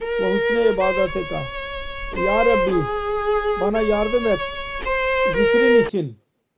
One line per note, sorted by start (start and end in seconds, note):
0.00 0.80 A#4
0.80 1.07 C5
1.07 2.14 C#5
2.16 2.69 C5
2.70 3.74 G#4
3.74 4.81 C#5
4.85 5.33 C5
5.33 5.87 A#4